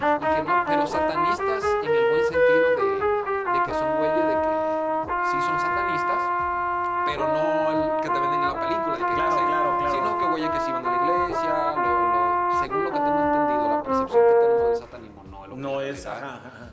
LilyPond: \new Staff \with { instrumentName = "trombone" } { \time 4/4 \tempo 4 = 130 d'8 dis'8 f'8 d'8 dis'8 f'8 g'8 gis'8 | ais'4 b'4 g'8 gis'8 g'8 f'8 | dis'2. f'4~ | f'2.~ f'8 dis'8~ |
dis'4. f'4 e'4 f'8~ | f'2~ f'8 e'4 f'8~ | f'8 e'4 f'2 g'8 | d'2 c'8 ais4. | }